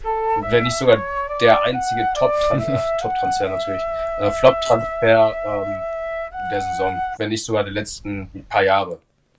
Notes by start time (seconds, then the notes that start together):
0.04 A4
0.42 E5
0.85 C#5
1.28 D5
1.72 F#5
2.15 D5
2.58 E5
3.00 F#5
3.43 E5
6.31 F#5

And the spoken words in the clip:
wenn nicht sogar der einzige Top-Transfer, Top -Transfer natürlich, äh, Flop-Transfer ähm, der Saison, wenn nicht sogar der letzten paar Jahre.